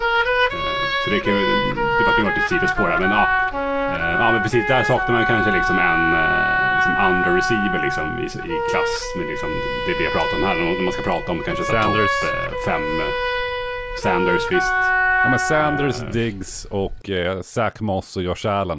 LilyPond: \new Staff \with { instrumentName = "oboe" } { \time 4/4 \tempo 4 = 120 ais'8 b'8 cis''4. b'4 ais'8~ | ais'8 gis'8 fis'8 f'8 fis'4 cis'4 | fis'4 gis'4 fis'2~ | fis'1~ |
fis'4 ais'4 b'2~ | b'2. cis''4~ | cis''4 b'2. | ais'4 fis'2. | }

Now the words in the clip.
Eh, så det kan det vart nu varit ett sidospår här, men ja. Eh, ja, men precis där saknar man kanske liksom en eh, liksom andra receiver liksom i, i klass med liksom det vi har pratat om här. När man ska prata om kanske Sanders. topp fem. Sanders visst. Ja men Sanders, Diggs och eh, Zach Moss och Josh Allen.